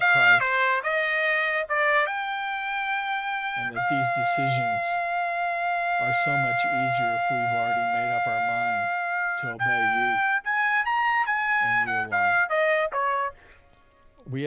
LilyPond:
\new Staff \with { instrumentName = "trumpet" } { \time 4/4 \tempo 4 = 144 f''4 c''4 dis''2 | d''4 g''2.~ | g''4 f''2.~ | f''1~ |
f''1~ | f''2. g''4~ | g''4 gis''4 ais''4 gis''4~ | gis''8 fis''8 f''4 dis''4 cis''4 | }